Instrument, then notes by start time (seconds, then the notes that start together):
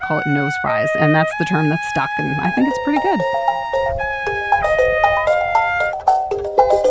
trumpet
0.00 F#5
0.65 D#5
1.30 G#5
2.60 A#5
3.97 G#5
4.62 D#5
5.26 F5